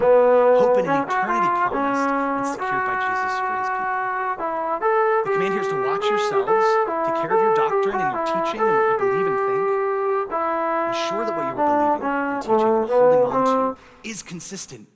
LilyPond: \new Staff \with { instrumentName = "trombone" } { \time 4/4 \tempo 4 = 140 b2 cis'8 fis'8 f'4 | cis'2 fis'2~ | fis'2~ fis'16 e'4 a'8.~ | a'16 g'4.~ g'16 gis'8. g'16 a'4 |
e'4 a'4 g'8 fis'8 e'4 | a'4 g'2. | e'2. d'4 | cis'4 a4 b4 c'4 | }